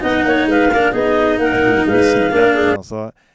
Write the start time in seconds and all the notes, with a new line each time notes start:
0.00 B3 D#4 D#5 F#5
0.24 A#3 C#5
0.45 G#3 B4 F5
0.67 A#3 A#4
0.73 D4
0.92 B3 D#4 G#4 D#5
1.37 A#3 A#4 F#5
1.85 G#3 B4 F5
2.31 A#3 D4 A#4
2.54 G#4